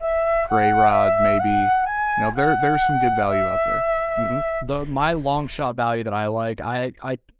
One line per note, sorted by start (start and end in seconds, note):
0.00 0.47 E5
0.48 0.92 F#5
0.92 1.38 E5
1.38 1.85 F#5
1.85 2.32 G#5
2.34 3.27 F#5
3.27 4.67 E5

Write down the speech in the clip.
Gray Rod, maybe. You know, there there's some good value out there. Mm-hmm. The my long shot value that I like, I I